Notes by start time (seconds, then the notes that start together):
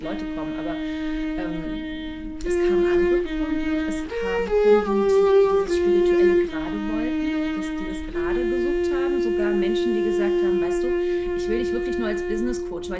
0.03 D#4
2.44 F4
3.25 D#4
4.09 A#4
4.47 G#4
4.85 G4
5.68 F4
6.48 D#4
8.13 F4